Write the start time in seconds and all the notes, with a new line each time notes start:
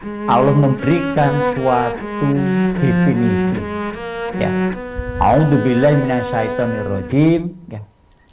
0.02 G#3
0.79 C#4
1.17 B3
1.56 A#3
2.00 G#3
2.35 F#3
2.77 F3
3.14 F#3
3.57 G#3
3.94 A#3
4.33 F#3
4.73 B3